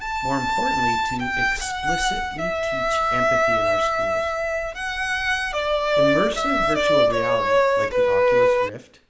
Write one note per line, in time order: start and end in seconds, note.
0.00 1.18 A5
1.19 1.58 G5
1.60 2.38 F#5
2.38 4.74 E5
4.74 5.53 F#5
5.53 6.32 D5
6.36 6.74 E5
6.74 7.11 D5
7.11 7.90 C#5
7.91 8.69 B4